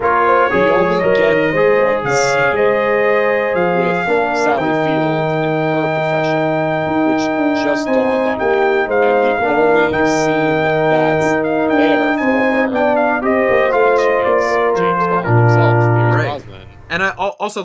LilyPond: <<
  \new Staff \with { instrumentName = "trumpet" } { \time 4/4 \tempo 4 = 118 cis''2 dis''2 | f''4 dis''2 f''4~ | f''4 g''2.~ | g''2.~ g''8 gis''8~ |
gis''8 g''4 f''2 g''8~ | g''2~ g''8 f''8 g''4 | gis''4 g''8 f''8 dis''4 f''8 dis''8 | d''4 c''4 ais'2 | }
  \new Staff \with { instrumentName = "horn" } { \time 4/4 ais'8 c''8 cis''2 c''4 | cis''4 c''2. | ais'1~ | ais'2.~ ais'8 c''8~ |
c''8 g'4 c''4 ais'4.~ | ais'1 | c''4 d''4 c''2~ | c''8 ais'4 a'8 f'2 | }
  \new Staff \with { instrumentName = "trombone" } { \time 4/4 f'4 gis'4 ais'4 gis'4~ | gis'1 | d'4 dis'2.~ | dis'1~ |
dis'2~ dis'8 d'4 dis'8~ | dis'1~ | dis'4 d'4 g'4 f'4~ | f'2 d'2 | }
  \new Staff \with { instrumentName = "tuba" } { \time 4/4 ais4 fis8 f8 fis8 dis8 gis4 | cis4 gis2 f4 | ais4 dis2.~ | dis4. dis'4 d'4 c'8~ |
c'8 ais4 gis4 ais4 dis8~ | dis2 dis'4 d'4 | c'4 b4 c'8 ais8 a4 | ais4 f4 ais,2 | }
>>